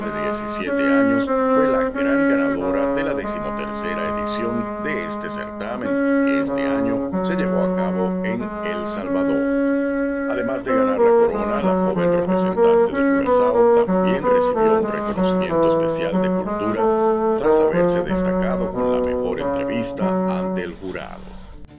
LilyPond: \new Staff \with { instrumentName = "bassoon" } { \time 4/4 \tempo 4 = 93 gis4 cis'4 c'4 cis'4 | cis4 gis2.~ | gis4 cis'4 cis4 fis4~ | fis4 gis4 cis'2~ |
cis'8 c'8 ais8 gis8 fis8 f8 fis8 ais8 | cis'8 b8 ais8 fis8 b8 a8 gis8 fis8 | e4 fis8 gis8 a4 dis8 f8 | fis4 b,4 cis4 fis4 | }